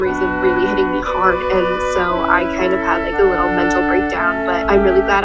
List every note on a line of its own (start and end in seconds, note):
0.00 1.04 B2
0.00 1.06 D4
0.00 1.04 F#4
0.00 1.03 B4
1.03 2.07 B3
1.03 2.08 F#4
1.03 2.58 B4
1.03 2.06 D5
2.07 3.10 C#4
2.07 3.10 E4
2.07 3.11 E5
2.58 4.65 A4
3.10 4.13 D4
3.10 4.14 D4
3.10 4.14 F#5
4.13 5.18 A3
4.13 5.16 C#4
4.13 5.18 E5
4.69 5.18 G4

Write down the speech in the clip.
reason, really hitting me hard. And so I kind of had like a little mental breakdown. But I'm really glad